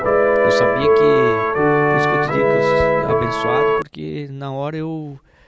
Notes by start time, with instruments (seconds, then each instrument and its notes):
0.00 tuba G#3, trombone E4, horn B4, trumpet D5
0.79 tuba A3, horn A4, trumpet C#5
1.54 tuba D3, trombone F#4, trumpet D5
2.28 tuba G#3, trombone E4, horn B4, trumpet E5
3.06 tuba A3, horn A4, trumpet C#5